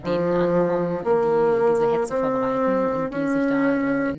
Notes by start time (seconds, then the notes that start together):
0.04 F3
1.03 A#3
2.09 C4
3.10 C#4